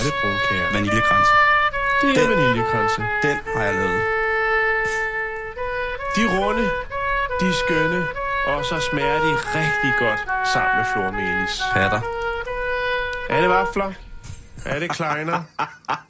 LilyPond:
\new Staff \with { instrumentName = "oboe" } { \time 4/4 \tempo 4 = 140 cis''2 d''2 | cis''4 b'4 a'4 gis'4 | a'1~ | a'4 b'4 cis''4 b'4 |
cis''4 b'2 cis''4 | b'4 ais'4 gis'2 | fis'2 gis'4 fis'4 | ais'4 b'2 ais'4 | }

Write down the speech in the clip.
er det brunkager? vaniljekranse. Det er Den- vaniljekranse. Den har jeg lavet. De runde, de skønne, og så smager de rigtig godt sammen med flormelis. Patter. Er det vafler? Er det kleiner?